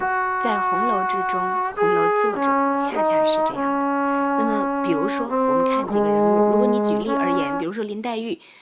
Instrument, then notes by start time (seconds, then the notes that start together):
trombone
0.00 F#4
1.76 G#4
2.34 C#4
2.95 D#4
3.53 C#4
5.28 C4
5.89 G#3
7.05 C#4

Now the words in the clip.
在红楼之中，红楼作者恰恰是这样的。那么，比如说，我们看几个人物，如果你举例而言，比如说林黛玉，